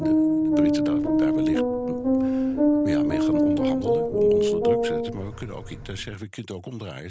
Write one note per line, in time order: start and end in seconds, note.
0.00 0.51 D#4
0.51 1.02 D4
1.04 1.53 D#4
1.53 2.03 B3
2.03 2.55 C4
2.57 3.08 D4
3.09 3.32 D#4
3.32 3.58 D4
3.58 3.83 C4
3.85 4.10 A#3
4.12 4.61 G#3
4.61 5.12 A#3